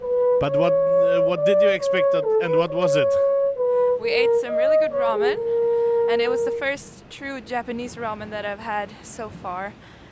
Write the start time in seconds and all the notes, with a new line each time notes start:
0.00 B4
0.44 C#5
1.35 D5
1.78 C#5
2.23 A4
2.44 B4
2.66 C#5
3.55 B4
4.01 A#4
4.46 D#5
4.91 C#5
5.12 G#4
5.34 A#4